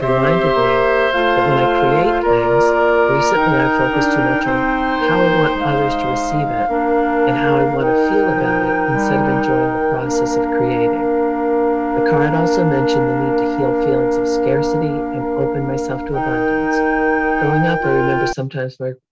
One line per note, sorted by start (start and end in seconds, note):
0.00 0.54 C4
0.00 1.12 G4
0.00 2.22 C5
0.00 1.11 E5
0.54 1.10 A#3
1.11 2.23 A3
1.11 3.34 F4
1.11 2.22 F5
2.22 3.34 A#3
2.22 4.44 A#4
2.22 3.34 D5
3.34 3.90 D#4
3.34 6.67 D#4
3.34 5.56 G5
3.90 4.43 D4
4.43 4.99 C4
4.43 6.68 C5
4.99 5.54 A#3
5.54 6.65 G#3
5.54 7.80 F5
6.68 7.77 A#3
6.68 7.78 D4
6.68 18.33 A#4
7.77 8.33 D#3
7.77 9.99 D#4
7.77 10.01 G5
8.33 8.88 F3
8.93 9.46 G3
9.46 10.02 D#3
9.99 16.09 A#3
9.99 16.10 D4
9.99 16.12 F5
16.09 18.31 D#3
16.09 17.78 D#4
16.09 18.33 G5
17.79 18.33 F4